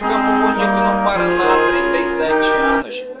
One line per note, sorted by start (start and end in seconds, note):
0.00 0.55 G#3
0.00 0.56 C4
0.00 1.13 D#4
0.00 0.53 G#4
0.53 1.12 G3
0.53 1.13 A#3
0.53 1.09 A#4
1.13 1.41 F3
1.13 2.27 F4
1.13 2.26 G#4
1.13 1.70 C5
1.41 1.70 D#3
1.70 2.25 C#3
1.70 2.82 A#4
2.25 2.81 D#3
2.25 2.55 D#4
2.25 2.82 G4
2.56 2.82 C#4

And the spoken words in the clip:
Campo Bonito, no Paraná, 37 anos.